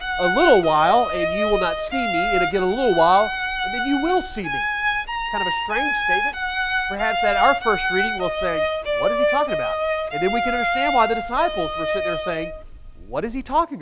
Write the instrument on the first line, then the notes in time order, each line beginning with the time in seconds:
violin
0.00 F#5
0.63 D#5
1.91 F5
2.53 F#5
4.43 G#5
5.06 A#5
5.70 G#5
6.33 F#5
6.98 F5
7.60 F#5
8.19 D#5
8.85 D5
9.47 D#5
10.10 F5
11.35 D#5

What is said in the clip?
A little while, and you will not see me, and again a little while, and then you will see me kind of a strange statement. Perhaps at our first reading, we'll say, What is he talking about? And then we can understand why the disciples were sitting there saying, What is he talking